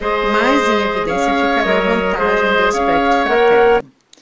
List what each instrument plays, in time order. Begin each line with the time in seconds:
0.00 bassoon G#3, clarinet G#4, oboe C5, flute D#5
1.06 bassoon C#4, oboe C#5, flute F5
1.62 bassoon F#3, clarinet A#4, flute D#5
2.17 bassoon G#3, clarinet G#4, oboe C5
2.72 bassoon C#4, oboe C#5, flute F5
3.24 bassoon A#3, clarinet A#4, flute F#5